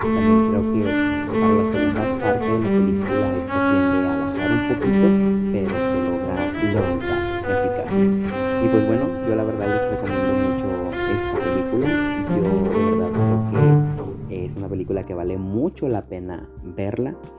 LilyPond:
\new Staff \with { instrumentName = "double bass" } { \time 4/4 \tempo 4 = 137 a2 d'4 a4 | d'8 c'8 b8 a8 g4 c'4 | cis'2 d'4 g4~ | g4 c'4. d'8 e'8 c'8 |
f'4 b4 g4 c'4~ | c'2 b4 c'4~ | c'4 f'4 c'4 d'4 | f8 g8 a4 a,4 d4 | }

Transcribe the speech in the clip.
También creo que para la segunda parte de la película esta tiende a bajar un poquito, pero se logra levantar eficazmente. Y pues bueno, yo la verdad les recomiendo mucho esta película. Yo de verdad creo que es una película que vale mucho la pena verla.